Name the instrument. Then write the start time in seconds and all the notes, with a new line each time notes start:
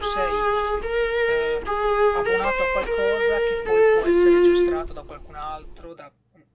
viola
0.00 G#4
0.82 A#4
1.65 G#4
2.25 A#4
2.43 C5
2.86 A#4
3.65 A4
4.04 F4